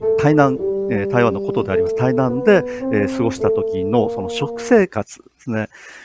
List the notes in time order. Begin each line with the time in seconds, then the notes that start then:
0.00 A3
0.58 G3
1.69 A3
2.27 B3
2.80 C4
3.38 A3
3.94 A#3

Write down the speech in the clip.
台南え台湾のことであります、台南で、え過ごした時のその食生活ですね。